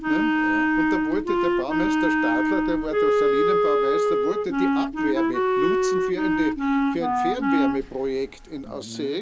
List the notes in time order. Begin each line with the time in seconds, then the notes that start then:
0.00 D#4
1.23 F4
1.67 D#4
2.89 G#4
4.47 C#4
4.93 D#4
5.13 E4
5.32 F#4
6.13 D#4
6.55 C#4
6.98 B3
7.37 C#4